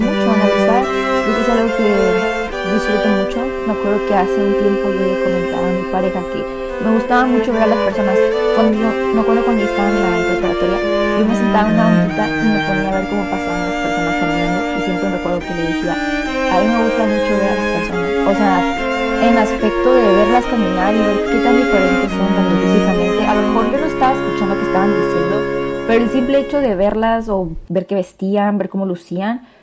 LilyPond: <<
  \new Staff \with { instrumentName = "violin" } { \time 4/4 \tempo 4 = 72 d''4 e''4 f''4 g''4 | e''1~ | e''2.~ e''8 f''8~ | f''8 d''4 dis''4 g''4 f''8~ |
f''2~ f''8 g''4.~ | g''8 gis''4 f''2 cis''8~ | cis''8 dis''4 f''4 dis''4.~ | dis''8 cis''2.~ cis''8 | }
  \new Staff \with { instrumentName = "violin" } { \time 4/4 b'4 c''2 d''4 | c''1~ | c''4 d''8 c''8 d''8 c''4.~ | c''8 ais'2.~ ais'8~ |
ais'2.~ ais'8 c''8~ | c''4. gis'8 ais'8 c''4 ais'8~ | ais'4 gis'4. ais'4 gis'8 | fis'8 f'2.~ f'8 | }
  \new Staff \with { instrumentName = "viola" } { \time 4/4 g'2 a'4 g'4~ | g'1~ | g'8 a'8 b'8 a'4 g'4 f'8~ | f'4. dis'2 d'8~ |
d'2~ d'8 dis'4.~ | dis'4. cis'4 c'4 f'8~ | f'8 dis'4 cis'8 c'8 cis'4 c'8~ | c'8 gis2.~ gis8 | }
  \new Staff \with { instrumentName = "cello" } { \time 4/4 g4 c'8 b8 a4 b4 | c'1 | b8 a8 gis8 a8 b8 c'8 ais8 a8~ | a8 ais8 gis8 g8 f8 dis4 ais8~ |
ais2~ ais8 dis'8 d'8 c'8 | ais8 gis4 cis'4 a4 ais8~ | ais8 c'4 cis'4 fis4 gis8~ | gis8 cis2.~ cis8 | }
>>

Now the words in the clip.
mucho a analizar, creo que es algo que disfruto mucho. Me acuerdo que hace un tiempo yo le comentaba a mi pareja que me gustaba mucho ver a las personas. Cuando yo, me acuerdo cuando yo estaba en la preparatoria, yo me sentaba en una banquita y me ponía a ver cómo pasaban las personas caminando y siempre me recuerdo que le decía, a mí me gusta mucho ver a las personas. O sea, en aspecto de verlas caminar y ver qué tan diferentes son tanto físicamente. A lo mejor yo no estaba escuchando qué estaban diciendo, pero el simple hecho de verlas o ver qué vestían, ver cómo lucían,